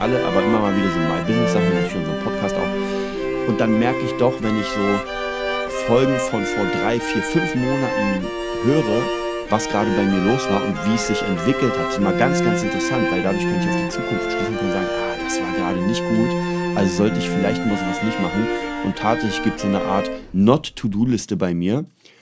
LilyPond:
<<
  \new Staff \with { instrumentName = "violin" } { \time 4/4 \tempo 4 = 95 d''4 e''4 d''8 e''16 f''16 d''4~ | d''4 c''2 e''4 | g''4 dis''4 f''4 g''4 | a''4 ais''2 g''4~ |
g''4 f''4 e''4 f''4 | g''4 a''4 f''4 g''4~ | g''4 a''2 f''4~ | f''2 g''4 dis''4 | }
  \new Staff \with { instrumentName = "violin" } { \time 4/4 g'8 f'8 e'4 a'4 g'4~ | g'2. c''4 | d''4 c''4 ais'2 | c''4 d''2 ais'4 |
dis''4 c''2.~ | c''2. d''4 | c''2. a'4 | ais'2. c''4 | }
  \new Staff \with { instrumentName = "viola" } { \time 4/4 e'8 d'8 c'2. | b4 e'2 g'4~ | g'2 f'4 dis'4~ | dis'4 f'2 dis'8 f'8 |
g'4 gis'4 g'4 f'4 | e'4 f'8 e'8 f'2 | e'4 f'2 c'4 | d'8 dis'8 f'8 d'8 dis'8 ais8 c'4 | }
  \new Staff \with { instrumentName = "cello" } { \time 4/4 b4 c'4 f4 g4~ | g4 c2 c'4 | b4 c'4 d'4 dis'4 | c'4 ais2 dis'8 d'8 |
c'4 gis8 ais8 c'4 f4 | c'4 f4 a4 ais4 | c'4 f2. | ais8 c'8 d'8 ais8 dis'4 a4 | }
>>